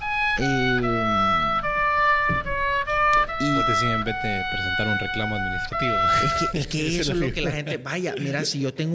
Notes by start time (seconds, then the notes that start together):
0.00 G#5
0.40 F#5
0.82 E5
1.62 D5
2.44 C#5
2.86 D5
3.27 E5
4.05 F#5
5.71 E5